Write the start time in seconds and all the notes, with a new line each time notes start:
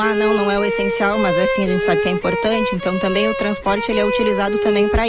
0.01 G#4
0.55 A#4
1.11 C5
1.65 G#4
2.21 A#4
2.49 B4
2.78 C#5
3.65 B4
3.74 A#4
3.88 B4
4.45 G#4